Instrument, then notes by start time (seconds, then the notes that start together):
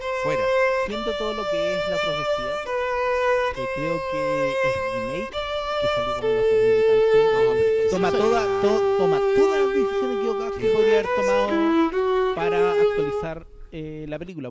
violin
0.00 C5
0.91 D5
2.65 B4
3.55 C5
5.33 D5
6.21 A4
7.95 G4
10.61 A4
11.03 B4
11.49 E4
11.92 F#4
12.39 G#4